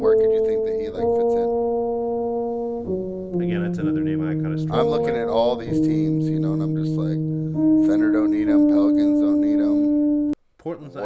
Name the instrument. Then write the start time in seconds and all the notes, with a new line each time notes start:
tuba
0.00 A3
0.97 A#3
2.86 F#3
3.32 F3
3.78 D#3
4.72 A#3
5.67 D#3
7.54 D#4
8.46 D4